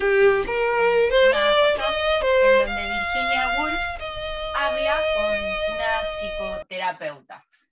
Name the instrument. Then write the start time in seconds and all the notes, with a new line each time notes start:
violin
0.00 G4
0.46 A#4
1.10 C5
1.32 D5
1.79 D#5
2.21 C5
2.66 F5
3.99 D#5